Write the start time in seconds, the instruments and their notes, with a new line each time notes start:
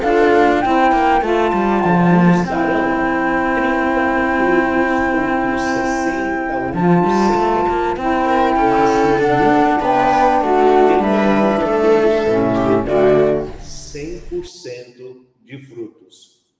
0.00 cello D4, saxophone F4, viola A4, flute F5
0.61 cello C4, saxophone E4, viola C5, flute G5
0.92 cello A#3
1.20 cello A3, saxophone F4, flute A5
1.53 cello G3
1.84 cello F3
2.44 cello C4, saxophone E4, flute G5
6.73 cello F3, saxophone F4, flute A5
7.03 cello G3
7.34 cello A3
7.68 cello A#3
7.96 cello C4, saxophone E4, flute G5
8.24 viola A#4
8.55 cello C#4, viola A4
9.18 cello D4, saxophone D4, flute F#5
9.79 cello B3, viola B4, flute G5
10.40 cello A3, viola F#4, flute F#5
10.99 cello G3, viola B4, flute E5
11.61 cello A3, viola A4
12.26 cello A2, saxophone C#4
12.54 viola G4
12.83 cello D3, saxophone A3, viola F#4, flute D5